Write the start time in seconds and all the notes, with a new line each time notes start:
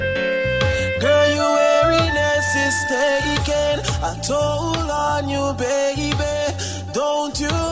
0.00 C5
1.02 D5
1.37 E5
2.06 A5
3.41 G5